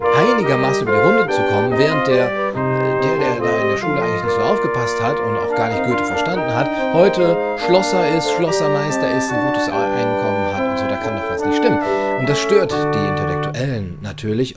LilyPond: <<
  \new Staff \with { instrumentName = "trumpet" } { \time 4/4 \tempo 4 = 142 d''4 dis''4 f''4 g''4 | dis''4 d''4 c''2 | dis''4 f''8 dis''8 d''2~ | d''4 f''2 g''4~ |
g''4 f''2. | ais''4 a''2 g''4~ | g''2. fis''4 | e''2 d''2 | }
  \new Staff \with { instrumentName = "horn" } { \time 4/4 ais'2 c''4 g'4~ | g'8 c''4 b'8 g'2 | f'8 g'8 a'4 ais'2~ | ais'1 |
c''2 ais'4. c''8 | d''4 dis''4 d''4 b'4~ | b'4 c''4 a'16 e'16 a'4. | b'4 a'2. | }
  \new Staff \with { instrumentName = "trombone" } { \time 4/4 f'4 g'4 f'4 d'4 | dis'8 f'8 g'4 dis'4. d'8 | c'4 f'2.~ | f'4 d'8 dis'8 f'8 d'8 dis'4~ |
dis'2 d'2 | g'2 fis'4 d'4~ | d'4 e'2 d'4~ | d'4 cis'4 fis'2 | }
  \new Staff \with { instrumentName = "tuba" } { \time 4/4 ais4 g4 a4 b4 | c'4 g4 c4 c'8 ais8 | a8 g8 f4 ais2~ | ais4. c'8 d'8 ais8 dis'8 d'8 |
c'8 ais8 gis4 ais4. a8 | g4 c'4 d'4 g4~ | g4 c'4 cis'4 d'4 | g4 a4 d2 | }
>>